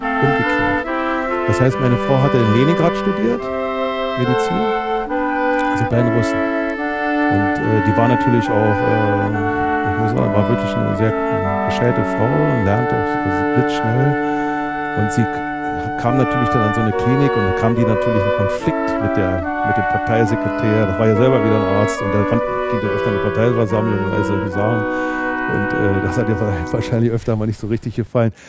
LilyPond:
<<
  \new Staff \with { instrumentName = "flute" } { \time 4/4 \tempo 4 = 71 f''4 e''4 d''2 | e''4 fis''4 g''4 e''4 | fis''4 a''4 g''4 fis''4 | e''2. fis''4~ |
fis''1~ | fis''4 d''4 e''4 fis''4 | e''2 d''4 cis''4~ | cis''8 b'2.~ b'8 | }
  \new Staff \with { instrumentName = "oboe" } { \time 4/4 a'4 g'8 a'8 b'2 | c''2 b'4 a'4~ | a'2 b'4 fis'4 | b'4 a'2.~ |
a'2. d''4 | cis''4 b'4 a'8 g'8 fis'4 | b'4 cis''4. b'4. | ais'4 fis'2. | }
  \new Staff \with { instrumentName = "clarinet" } { \time 4/4 c'8 d'8 e'8 f'8 g'2~ | g'4 a'4 d'4 e'4 | d'1~ | d'4 cis'8 b8 cis'4 d'4~ |
d'2. a'4 | fis'2 e'4 d'4~ | d'4 cis'4 d'8 fis'8 g'4 | fis'8 e'8 dis'2. | }
  \new Staff \with { instrumentName = "bassoon" } { \time 4/4 a8 b8 c'4 g2 | c'4 a4 b4 cis'4 | d'4 cis'4 b4 a4 | g4 a8 g8 fis8 e8 d4~ |
d2. d'4 | ais4 b4 cis'4 d'4 | gis4 ais4 b4 e4 | fis4 b,2. | }
>>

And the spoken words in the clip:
umgekehrt. Das heißt, meine Frau hatte in Leningrad studiert, Medizin, also bei den Russen. Und äh, die war natürlich auch, äh, ich muss sagen, war wirklich eine sehr äh, gescheite Frau und lernt auch also blitzschnell. Und sie kam natürlich dann an so eine Klinik und da kam die natürlich in Konflikt mit der mit dem Parteisekretär. Das war ja selber wieder ein Arzt und der ging dann öfter in eine Parteiversammlung und all solche Sachen. Und äh, das hat ihr wahrscheinlich öfter mal nicht so richtig gefallen.